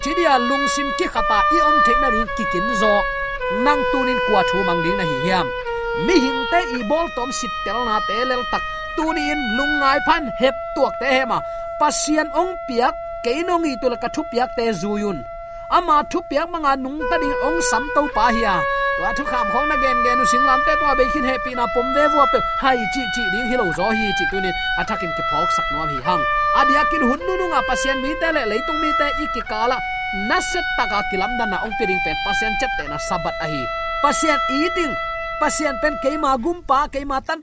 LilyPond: \new Staff \with { instrumentName = "oboe" } { \time 4/4 \tempo 4 = 53 cis''4 d''4 cis''4 b'4~ | b'4 ais'4 dis''2 | fis''4 e''2.~ | e''2. b'4 |
cis''4 d''2 e''4 | fis''4 g''8 fis''8 e''4 d''4 | c''4 e''4 fis''2 | g''4 e''2. | }